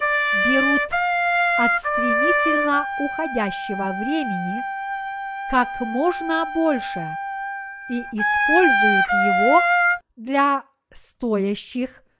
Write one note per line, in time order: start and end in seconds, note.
0.00 0.89 D5
0.91 1.82 F5
1.83 2.71 D5
2.71 8.16 G5
8.17 8.61 G#5
8.61 9.07 G5
9.08 9.99 F5